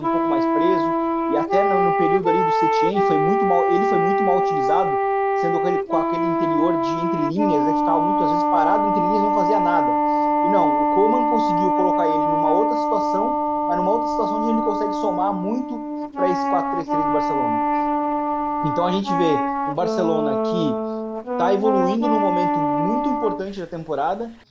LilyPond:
\new Staff \with { instrumentName = "saxophone" } { \time 4/4 \tempo 4 = 82 e'2 g'4 a'4 | g'1 | e'2 d'2~ | d'1~ |
d'1~ | d'2 cis'4 d'4~ | d'2 cis'4 a4~ | a4 b8 c'8 d'2 | }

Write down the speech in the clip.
um pouco mais preso, e até no, no período ali do Setien foi muito mal, ele foi muito mal utilizado sendo aquele, com aquele interior de entre linhas, né, que ficava muitas vezes parado entre linhas não fazia nada. E não, o Coman conseguiu colocar ele numa outra situação, mas numa outra situação onde ele consegue somar muito para esse 4-3-3 do Barcelona. Então a gente vê um Barcelona que está evoluindo num momento muito importante da temporada,